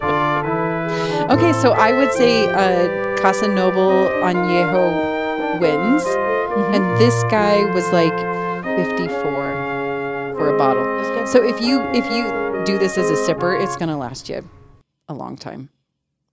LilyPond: <<
  \new Staff \with { instrumentName = "trumpet" } { \time 4/4 \tempo 4 = 139 d''4 b'2 a'4 | e''4 g''4 d''2~ | d''4 dis''4 f''4 g''4~ | g''4 f''4 dis''4 d''4~ |
d''4 c''2. | dis''4 f''2. | dis''2. f''4~ | f''4 dis''2 cis''4 | }
  \new Staff \with { instrumentName = "horn" } { \time 4/4 a'2 gis'4 e'4 | c''2 b'2~ | b'4 c''4 ais'2~ | ais'4 c''2 ais'4~ |
ais'4 a'2. | gis'1~ | gis'1 | ais'2 gis'2 | }
  \new Staff \with { instrumentName = "trombone" } { \time 4/4 f'4 e'4. d'8 c'4 | a'4 g'2.~ | g'2 f'4 dis'4~ | dis'8 d'8 c'4 f'2~ |
f'1 | dis'4 cis'2. | c'2. cis'4~ | cis'2 c'4 f'4 | }
  \new Staff \with { instrumentName = "tuba" } { \time 4/4 d4 e2 a,4 | a4 e8 f8 g2~ | g4 c'8 d'8 dis'8 d'8 dis'4~ | dis'4 a8 f8 g8 a8 ais4 |
ais,4 f2. | c'4 cis'4 cis2 | gis2. cis'8 c'8 | ais8 gis8 fis4 gis4 cis4 | }
>>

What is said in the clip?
Okay, so I would say uh, Casa Noble Añejo wins. Mm-hmm. And this guy was like 54 for a bottle. It was good. So if you if you do this as a sipper, it's going to last you a long time.